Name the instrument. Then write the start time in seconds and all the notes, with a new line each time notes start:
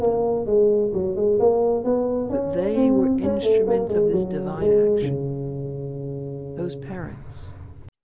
tuba
0.00 A#3
0.46 G#3
0.93 F#3
1.16 G#3
1.39 A#3
1.84 B3
2.29 C#4
2.75 C4
3.22 C#4
3.43 A3
3.67 A#3
3.88 G#3
4.12 F#3
4.60 G#3
5.02 C#3